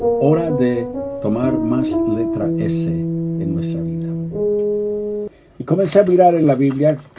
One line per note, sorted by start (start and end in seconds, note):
0.00 0.47 A#3
0.47 0.93 B3
0.93 1.41 C#4
1.42 1.90 D#4
1.90 2.38 E4
2.38 4.30 E3
4.33 5.28 G#3